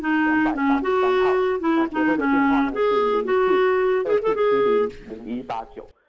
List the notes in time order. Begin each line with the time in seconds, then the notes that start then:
0.00 D#4
0.53 C#4
0.81 F#4
1.59 E4
1.91 D#4
2.17 C#4
2.72 G#4
3.24 F#4
4.05 G#4
4.22 A4
4.34 G#4